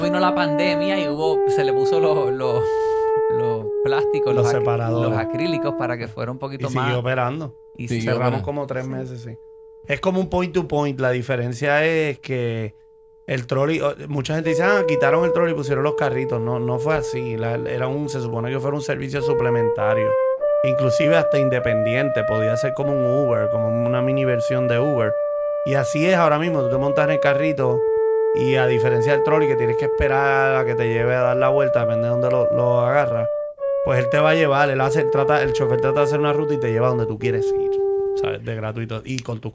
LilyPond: \new Staff \with { instrumentName = "horn" } { \time 4/4 \tempo 4 = 50 d'4 g'4 a'4 gis'4 | e'4 a'2.~ | a'1 | b'4 a'2. |
ais'8 c''8 d''4 dis''4 d''4~ | d''2 cis''4 a'4~ | a'2 d''2 | cis''4 a'2 g'4 | }